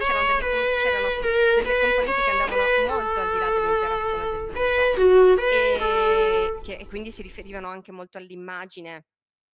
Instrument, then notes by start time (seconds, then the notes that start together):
viola
0.00 C#5
0.41 B4
1.23 A#4
1.65 B4
2.07 C#5
2.51 B4
2.88 A4
4.55 B4
4.96 F#4
5.37 B4
5.79 A4